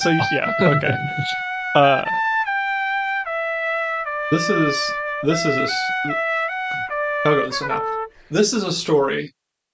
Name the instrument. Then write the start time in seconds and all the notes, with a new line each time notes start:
trumpet
0.00 G5
0.41 E5
0.83 F#5
1.82 G5
2.04 A5
2.45 G5
3.25 E5
4.04 D5
5.29 E5
5.68 F#5
6.09 E5
6.48 F#5
6.89 D5
7.50 C#5
7.61 B4
7.69 A4